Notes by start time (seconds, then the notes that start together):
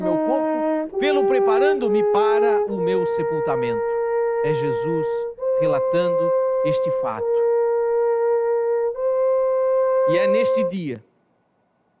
0.00 D#4
0.92 G4
1.78 G#4
2.69 A#4
5.38 C5
7.16 A#4
8.94 C5